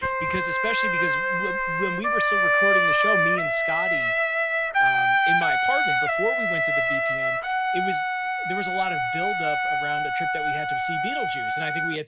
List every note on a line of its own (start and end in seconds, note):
0.01 2.03 C5
2.03 3.37 D5
3.37 4.72 E5
4.74 5.41 G5
5.41 6.07 F#5
6.07 7.42 E5
7.42 11.96 F#5